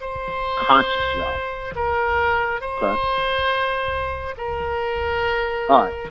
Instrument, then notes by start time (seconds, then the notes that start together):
oboe
0.00 C5
1.75 A#4
2.60 C5
4.37 A#4